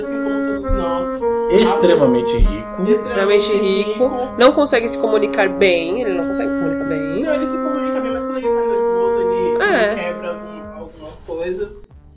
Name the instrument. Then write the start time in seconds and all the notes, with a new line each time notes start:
bassoon
0.00 C#4
0.62 C4
1.19 A#3
2.43 G#3
4.79 C#3
6.00 C#4
7.24 C4
8.42 A#3
9.64 G#3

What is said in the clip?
assim como todos nós. Extremamente rico. extremamente rico, não consegue se comunicar bem, ele não consegue se comunicar bem. Não, ele se comunica bem, mas quando ele tá nervoso, ele, É. ele quebra algum- algumas coisas.